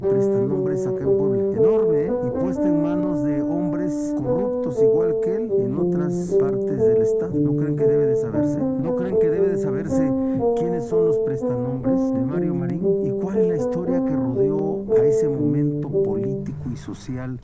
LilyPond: \new Staff \with { instrumentName = "tuba" } { \time 4/4 \tempo 4 = 117 g4 fis4 g4 a4 | b8 c'8 d'2.~ | d'16 b4 a4. g8 f8.~ | f16 g4 a4 d4 a8.~ |
a16 d'8 c'8 b8 a8 g4 c'8.~ | c'16 ais4 a4 b8. c'4 | f4 g4 a8 b8 c'4 | g4 a4 d4 g4 | }